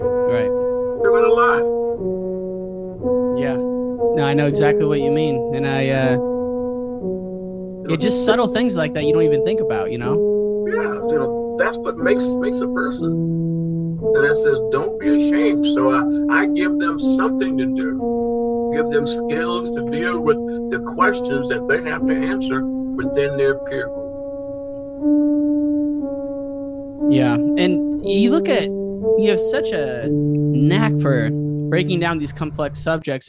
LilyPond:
\new Staff \with { instrumentName = "tuba" } { \time 4/4 \tempo 4 = 60 b4 ais4 fis4 b4 | ais8 gis8 ais4 b4 fis4 | b4 a4 gis4 ais4 | b4 e4 a4 d'4~ |
d'4 c'4 ais2~ | ais4 b4 c'4 cis'4~ | cis'4 d'4 cis'4 d'4 | g4 a4 d2 | }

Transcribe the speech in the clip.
Right. They're going to lie. Yeah. No, I know exactly what you mean, and I uh, yeah, just subtle things like that you don't even think about, you know. Yeah, you know that's what makes makes a person. And that says, don't be ashamed. So I, I give them something to do, give them skills to deal with the questions that they have to answer within their peer group. Yeah. And you look at, you have such a knack for breaking down these complex subjects